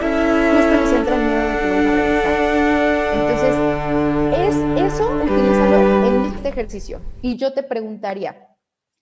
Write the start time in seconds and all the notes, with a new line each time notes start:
0.00 C#4 E4 A4 E5
1.04 D4 F#5
3.16 D3
5.26 G3 G4 B4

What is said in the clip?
justo les entra el miedo de que vuelva a regresar. Entonces, Es eso, utilízalo en este ejercicio. Y yo te preguntaría,